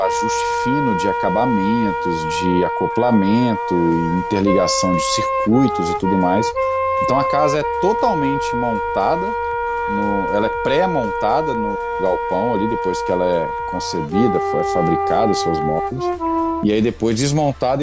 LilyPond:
\new Staff \with { instrumentName = "saxophone" } { \time 4/4 \tempo 4 = 115 ais'1~ | ais'1~ | ais'8 c''2 gis'4 ais'8~ | ais'8 c''2 ais'4.~ |
ais'1~ | ais'1~ | ais'2. g'4~ | g'2~ g'8 f'8 e'4 | }